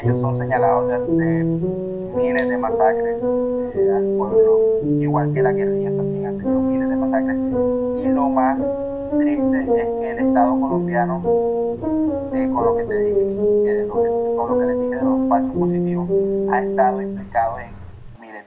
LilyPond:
\new Staff \with { instrumentName = "tuba" } { \time 4/4 \tempo 4 = 112 b,4 b4 e4 fis4 | b4 ais4 b4 g4 | a4 d4 g2 | c'2 b4 c'4 |
cis'4 d'8 c'8 ais4 c'4 | f4 ais4 dis'8 cis'8 c'8 ais8 | gis8 g8 gis4 ais4 b4 | c'4 f4 g2 | }